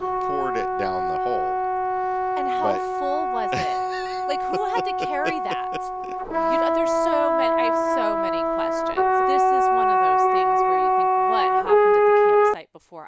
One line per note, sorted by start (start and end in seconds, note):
0.00 6.27 F#4
6.30 8.96 E4
8.96 11.65 F#4
11.67 12.54 G#4